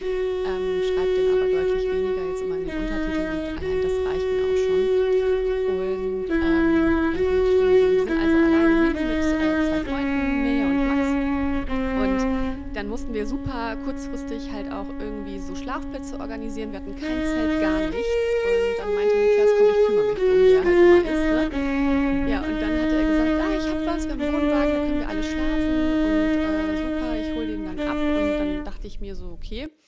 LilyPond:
\new Staff \with { instrumentName = "viola" } { \time 4/4 \tempo 4 = 67 fis'2. dis'4 | fis'2. e'4 | fis'4 e'4 dis'4 cis'4~ | cis'4 c'4 cis'2~ |
cis'2. dis'4 | ais'4 gis'4. fis'8 f'8 dis'8 | cis'4 dis'2 d'4 | dis'2. d'4 | }